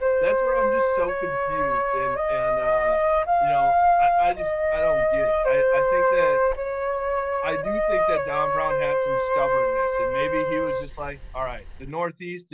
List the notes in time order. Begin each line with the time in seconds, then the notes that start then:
0.00 C5
1.07 C#5
2.16 D#5
3.25 F5
4.36 D#5
5.44 C5
6.55 C#5
7.63 D#5
8.16 C#5
8.68 C5